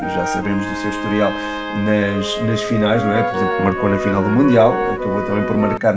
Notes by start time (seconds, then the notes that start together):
0.00 D#4 A#4 G5
0.41 G#3 C5 G#5
2.08 G#4 D#5
2.91 C#4 C#5 F5
3.10 B3
3.31 A#3 F#4 F#5
3.51 F5
3.74 B3 D#5
3.94 B4
4.15 F#3 A#4 C#5
4.38 B4
4.54 A#3 C#5 F#5
4.96 B3 B4 D#5
5.37 B2
5.59 A4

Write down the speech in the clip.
já sabemos do seu historial nas, nas finais, não é? Por exemplo, marcou na final do Mundial, acabou também por marcar